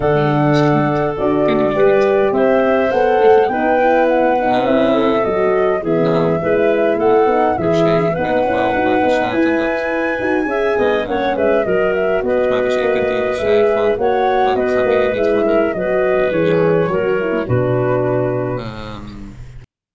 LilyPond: <<
  \new Staff \with { instrumentName = "flute" } { \time 4/4 \tempo 4 = 103 fis''2 d''2 | e''4 fis''4 g''4 fis''4 | e''4 dis''4 e''2 | fis''4 e''4 fis''2 |
gis''2. fis''8 e''8 | dis''8 e''8 dis''2 e''4 | fis''4 dis''4 e''4 dis''4 | cis''2 b'2 | }
  \new Staff \with { instrumentName = "clarinet" } { \time 4/4 a'2. b'4 | c''2 b'2~ | b'8 a'4. gis'4 b'4 | a'4 gis'4 b'2~ |
b'2 e''8 dis''8 cis''8 b'8 | ais'4 b'2. | cis''4 b'4. ais'8 b'4~ | b'4 ais'4 fis'2 | }
  \new Staff \with { instrumentName = "horn" } { \time 4/4 d'2 fis'4 g'4~ | g'4 a'4 dis'8 e'4 dis'8 | e'4 fis'4 b4 e'4~ | e'8 dis'8 e'4 dis'8 e'8 fis'8 dis'8 |
e'4. fis'8 gis'4 cis'4 | fis'2. gis'4 | fis'2 e'4 fis'4 | gis'4 fis'8 e'8 d'2 | }
  \new Staff \with { instrumentName = "tuba" } { \time 4/4 d2 d'4 g4 | c'4 b8 a8 b2 | c'4 fis4 e4 gis4 | a8 b8 e4 b8 cis'8 dis'8 b8 |
e'4. dis'8 cis'8 b8 ais8 gis8 | fis4 b4 ais4 gis4 | ais4 b8 ais8 gis4 fis4 | e4 fis4 b,2 | }
>>